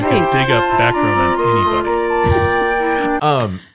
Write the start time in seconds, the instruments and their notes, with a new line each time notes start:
0.00 bassoon E4, clarinet G4, oboe C5, flute G5
0.46 clarinet F4, bassoon F4, flute A5
0.68 bassoon E4
0.92 bassoon D4, oboe D5, flute A#5
1.14 bassoon C4
1.36 bassoon A#3, oboe D#5, flute C6
1.64 bassoon A3
1.83 bassoon A#3, oboe D5, flute A#5
2.08 flute A5
2.30 flute G5
2.78 clarinet E4
2.98 clarinet D4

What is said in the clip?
could Right. dig up background on anybody. Um,